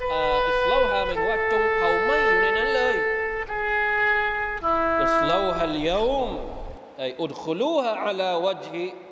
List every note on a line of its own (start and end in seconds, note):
0.00 1.15 B4
1.15 3.46 A4
3.48 4.61 G#4
4.61 5.76 E4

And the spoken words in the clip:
อิสลาฮะหมายถึงว่าจงเผาไหม้อยู่ในนั้นเลยอิสลาฮะลยาอไออุดขลูฮะอัลาวจฮิ